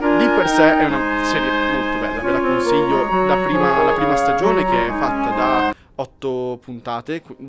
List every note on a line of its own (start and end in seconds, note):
0.00 0.44 D4
0.00 0.44 F4
0.00 0.88 A#4
0.00 0.44 G#5
0.44 0.89 D#4
0.44 2.20 D#4
0.44 0.88 G5
0.89 2.21 G#3
0.89 2.21 C5
0.89 2.65 G#5
2.20 2.42 C#4
2.20 3.07 F4
2.20 5.30 C#5
2.42 2.64 C4
2.64 2.86 A#3
2.64 3.52 A#5
2.89 3.10 G#3
3.07 3.50 F#3
3.07 3.52 F#4
3.50 3.72 F3
3.50 4.42 G#4
3.50 3.97 G#5
3.74 3.97 D#3
3.97 4.41 C#3
3.97 4.41 F5
4.41 4.85 F#3
4.41 4.64 F#4
4.41 4.87 A#5
4.67 4.89 F4
4.86 5.73 G#3
4.86 5.07 D#4
4.86 5.49 G#5
5.07 5.29 C#4
5.30 5.73 D#4
5.30 5.73 C5
5.49 5.71 F#5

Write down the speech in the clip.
Di per sé è una serie molto bella, ve la consiglio. La prima, la prima stagione che è fatta da 8 puntate,